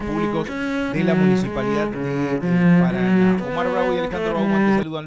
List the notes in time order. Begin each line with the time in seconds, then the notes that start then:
0.00 G#3
0.48 C#4
0.95 F#3
1.44 G#3
1.94 C#3
2.41 F3
2.91 F#3
3.38 B3
4.13 A3
4.35 G3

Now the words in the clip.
Públicos de la Municipalidad de eh, Paraná. Omar Bravo y Alejandro Bauman te saludan.